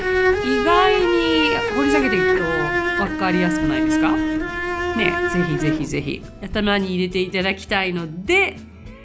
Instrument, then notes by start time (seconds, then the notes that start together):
cello
0.00 F#4
0.33 G#4
1.01 A#4
1.68 G#4
2.02 F#4
2.37 F4
3.07 D#4
4.40 F4
5.58 D#4